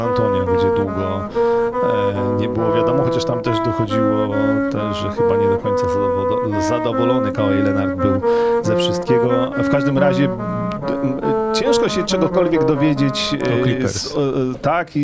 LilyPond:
\new Staff \with { instrumentName = "bassoon" } { \time 4/4 \tempo 4 = 139 b4 ais4 gis4 ais4 | b4 b,4 e2 | e'4 c'4 cis'4 gis4 | ais4 b2 dis'4 |
c'4 cis'4. c'8 ais4 | f4 ais8 c'8 cis'4 fis4 | gis4 cis4 a4 ais8 gis8 | fis8 f8 dis8 cis8 gis4 cis4 | }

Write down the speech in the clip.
Antonio, gdzie długo nie było wiadomo, chociaż tam też dochodziło też, że chyba nie do końca zadowolony Kawhi Leonard był ze wszystkiego. W każdym razie ciężko się czegokolwiek dowiedzieć. E, z, tak,